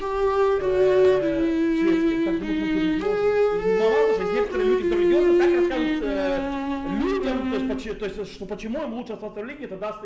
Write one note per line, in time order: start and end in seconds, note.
0.00 0.60 G4
0.60 1.20 F#4
1.21 2.41 E4
2.42 3.00 D#4
3.00 3.59 G#4
3.59 4.18 A4
4.18 4.48 G#4
4.51 4.81 F#4
4.81 5.71 F4
5.71 6.01 D#4
6.01 7.21 C#4
7.21 7.81 C4